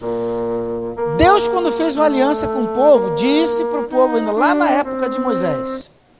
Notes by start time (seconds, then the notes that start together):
0.00 A#2
0.95 A#3
1.95 A3
2.92 A#3
3.89 D#4
4.35 D4
4.83 C4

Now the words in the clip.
Deus, quando fez uma aliança com o povo, disse para o povo, ainda lá na época de Moisés,